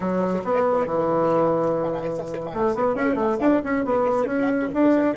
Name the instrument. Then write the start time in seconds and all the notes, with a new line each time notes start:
bassoon
0.00 F#3
0.44 B3
0.85 E3
2.53 A3
2.74 B3
2.95 C#4
3.15 A3
3.40 D4
3.63 C#4
3.84 B3
4.25 C#4
4.73 D4